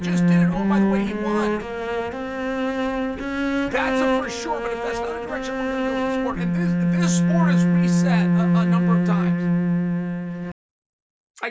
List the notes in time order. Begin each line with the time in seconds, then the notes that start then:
0.00 F3
0.54 G3
1.08 G#3
1.60 A#3
2.12 C4
3.19 C#4
3.71 C4
4.22 A#3
5.28 C4
6.35 F3